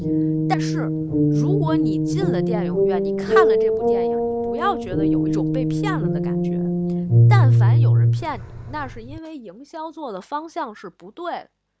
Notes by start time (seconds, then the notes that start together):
0.00 D#3
1.10 D3
1.64 D#3
2.20 F3
2.73 G3
3.28 A3
3.80 A#3
4.92 D#3
6.00 F3
7.09 A#2